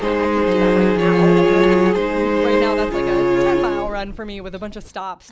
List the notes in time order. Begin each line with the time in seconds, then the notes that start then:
0.00 G#3 D#4 G#4 C5
0.47 F#3
0.95 F3 F4 C#5
1.49 F#3
1.94 G#3 D#4 C5
2.89 C#3 F4 C#5